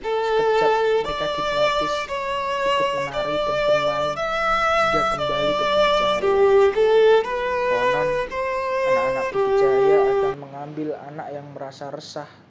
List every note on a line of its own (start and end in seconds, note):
0.03 1.04 A4
1.04 2.07 D5
2.07 3.11 C#5
3.13 4.16 D5
4.16 5.17 E5
5.17 6.21 D5
6.21 6.72 G4
6.74 7.24 A4
7.24 8.27 B4
8.30 9.32 C5
9.32 10.34 G4